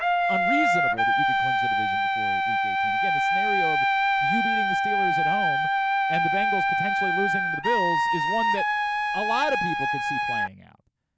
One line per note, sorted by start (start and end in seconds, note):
0.00 0.95 F5
0.97 7.63 G5
7.63 8.56 A#5
8.56 10.47 G#5